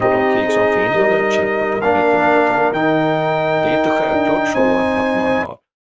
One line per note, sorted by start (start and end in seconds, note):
0.00 0.90 C4
0.00 1.81 D#4
0.00 0.44 G4
0.00 1.81 D#5
0.45 0.90 G#4
0.93 1.81 G3
0.93 4.53 A#4
1.81 2.72 A#3
1.81 2.73 D4
1.81 2.72 F5
2.72 3.62 D#3
2.72 5.45 D#4
2.72 4.54 G5
3.65 4.10 D#4
4.11 4.53 D4
4.53 5.44 C4
4.53 5.44 C5
4.53 5.45 G#5